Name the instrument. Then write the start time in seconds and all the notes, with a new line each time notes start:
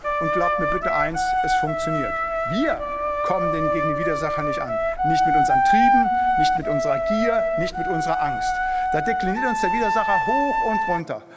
flute
0.03 D5
0.81 E5
1.13 F#5
1.66 E5
2.78 D5
4.66 E5
4.96 F#5
5.48 G5
6.03 F#5
6.61 E5
7.72 F#5
9.34 A5